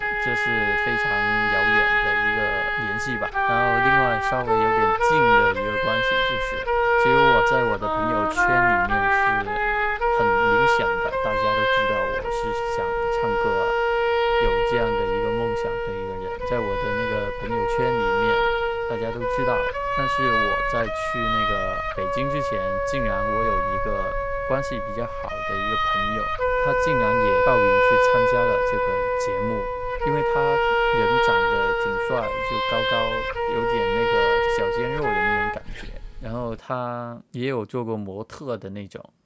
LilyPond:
\new Staff \with { instrumentName = "oboe" } { \time 4/4 \tempo 4 = 54 gis'2. g'4 | a'8 ais'8 c''4 ais'4 dis'8 f'8 | g'8 gis'8 ais'4 c''4 ais'4~ | ais'2~ ais'8. b'4 ais'16~ |
ais'4~ ais'16 b'8 cis''4 dis''4 cis''16~ | cis''2~ cis''8. dis''4 b'16~ | b'2. ais'4~ | ais'4 c''4 ais'4. gis'8 | }